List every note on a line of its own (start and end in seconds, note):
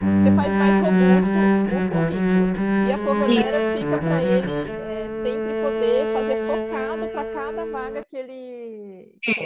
0.01 0.42 G2
0.42 0.83 G3
0.83 1.23 F#3
1.23 1.65 G3
1.70 1.91 F#3
1.91 2.12 E3
2.12 2.54 F#3
2.57 2.94 G3
2.94 3.37 G#3
3.39 3.81 A3
3.81 4.01 D3
4.01 4.22 E3
4.22 4.43 F#3
4.45 4.66 D3
4.66 8.03 A3